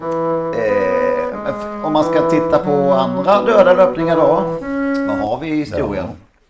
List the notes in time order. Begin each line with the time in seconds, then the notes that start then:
0.00 E3
0.66 B3
1.32 G#3
1.98 E3
2.62 F#3
3.29 B2
3.97 E3
4.60 C#4